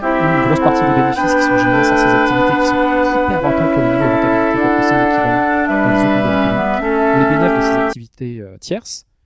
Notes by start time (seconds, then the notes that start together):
0.00 C4 E4 G4 E5
0.59 A4 F#5
1.15 B3 D4 B4 G5
1.71 A3
2.28 B3 F#5
3.40 C#4 E4 E5
3.99 A4
4.54 D4 F#5
5.13 D4
5.66 G3 B4 E5
6.23 C#4
6.54 B3
6.79 A3 C#4 A4
7.40 G4